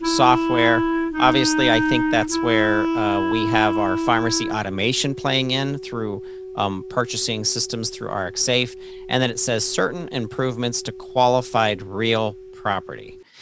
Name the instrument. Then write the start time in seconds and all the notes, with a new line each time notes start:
clarinet
0.00 E4
1.11 D#4
2.29 E4
4.56 F#4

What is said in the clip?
software. Obviously, I think that's where uh, we have our pharmacy automation playing in through um, purchasing systems through RxSafe. And then it says certain improvements to qualified real property.